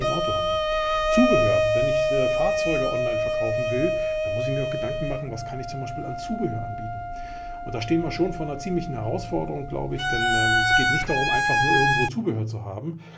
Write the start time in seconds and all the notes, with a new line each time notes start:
0.00 D#5
5.24 F5
9.98 F#5
11.07 G#5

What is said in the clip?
im Autohandel. Zubehör, wenn ich äh, Fahrzeuge online verkaufen will, dann muss ich mir auch Gedanken machen, was kann ich zum Beispiel an Zubehör anbieten. Und da stehen wir schon vor einer ziemlichen Herausforderung, glaube ich, denn ähm, es geht nicht darum, einfach nur irgendwo Zubehör zu haben,